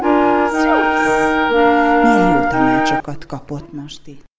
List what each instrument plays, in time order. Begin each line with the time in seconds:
0.00 bassoon D4, clarinet F4, oboe A#4, flute G#5
0.51 bassoon D#4, clarinet D#4, flute G5
1.03 bassoon D#3
1.48 bassoon A#3, clarinet D4, flute F5
2.51 bassoon D#4, clarinet D#4, flute G5